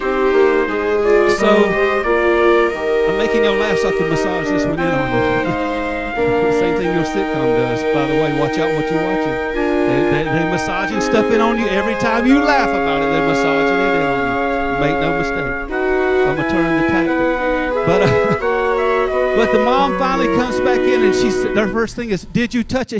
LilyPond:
<<
  \new Staff \with { instrumentName = "trumpet" } { \time 4/4 \tempo 4 = 88 c''4. d''8 dis''4 d''4 | dis''2. g''4 | f''2 g''2~ | g''2 gis''4 g''4 |
gis''2 f''2~ | f''2. fis''4 | gis''4 fis''4 e''4 fis''8 e''8 | dis''4 cis''4 b'2 | }
  \new Staff \with { instrumentName = "viola" } { \time 4/4 g'4 gis'4 ais'8 c''8 ais'4~ | ais'2. c''4~ | c''4 ais'2.~ | ais'1 |
gis'4 c''4 cis''2~ | cis''2. b'4~ | b'2. cis''4 | b'4. ais'8 fis'2 | }
  \new Staff \with { instrumentName = "viola" } { \time 4/4 dis'4. f'8 g'4 f'4 | g'2. dis'4~ | dis'4 d'4 dis'2~ | dis'2 f'4 dis'4~ |
dis'4 gis'2.~ | gis'2. fis'4 | e'4. dis'8 gis'4 fis'4~ | fis'4. e'8 dis'2 | }
  \new Staff \with { instrumentName = "bassoon" } { \time 4/4 c'8 ais8 gis4 g8 gis8 ais4 | dis2 dis'8 d'8 c'8 ais8 | gis4 ais4 dis2~ | dis4 dis'4 d'4 dis'4 |
c'4 gis4 cis'2~ | cis'2. dis'4 | e'4 b2 ais4 | b4 fis4 b,2 | }
>>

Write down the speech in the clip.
So I'm making y'all laugh so I can massage this one in on you. Same thing your sitcom does, by the way. Watch out what you're watching. They, they, they massaging stuff in on you. Every time you laugh about it, they're massaging it in on you. Make no mistake. So I'm going to turn the tactic. But, uh, but the mom finally comes back in and she said, their first thing is, Did you touch it?